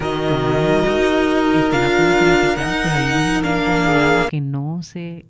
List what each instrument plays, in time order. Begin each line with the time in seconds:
0.00 cello D#3, viola F#4, violin A#4 D#5
0.86 cello D#4
1.71 cello D4, viola F4, violin F5
2.56 cello D#4, viola D#4, violin F#5
3.42 cello A#3, viola D4, violin F5
3.84 violin G#4